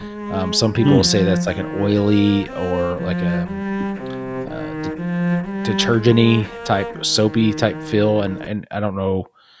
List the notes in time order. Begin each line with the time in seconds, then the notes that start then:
0.00 G#3
0.74 G3
1.01 F3
1.47 D#3
1.98 A#3
2.47 C4
2.98 F3
3.46 G3
3.98 C3
4.47 D#3
4.97 F3
5.44 G3
5.95 G#3
6.45 A#3
6.94 D#3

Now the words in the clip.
Um, some people hmm. will say that's like an oily or like a um, uh, de- detergenty type soapy type feel, and and I don't know.